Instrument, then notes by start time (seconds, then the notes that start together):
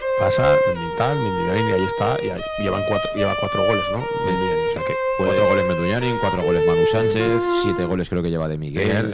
violin
0.00 C5
0.75 A#4
2.37 D#5
3.16 D5
3.99 A#4
4.76 C5
5.99 A#4
6.40 A4
7.18 F4